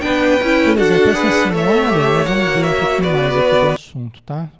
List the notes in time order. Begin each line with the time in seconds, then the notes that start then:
0.00 B3 D4 B4 G5
0.41 C#4 E4
0.76 D4 F#4 A4 F#5
1.13 G#4 B4
1.49 A3 A4 C#5
1.56 E5
1.88 G4
2.25 A#3 F#4 F#5
2.62 E5
3.02 B3 B4 D5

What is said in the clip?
Por exemplo, essa senhora, nós vamos ver um pouquinho mais aqui do assunto, tá?